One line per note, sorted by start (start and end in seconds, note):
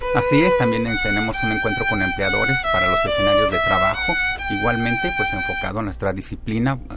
0.01 0.87 B4
0.87 1.30 F#5
1.33 2.19 G5
2.19 2.63 F#5
2.63 3.06 E5
3.06 3.50 D5
3.51 3.93 E5
3.93 4.37 F#5
4.38 5.69 G5